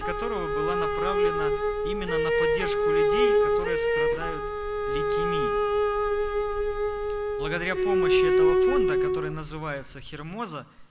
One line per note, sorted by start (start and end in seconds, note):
0.00 2.08 G#4
2.08 2.60 A#4
2.60 3.65 G#4
3.65 4.17 A#4
4.20 7.73 G#4
7.73 9.31 F#4